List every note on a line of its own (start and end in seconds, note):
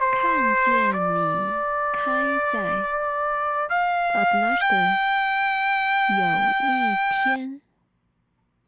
0.00 0.92 C5
0.93 3.69 D5
3.69 4.60 F5
4.60 7.36 G5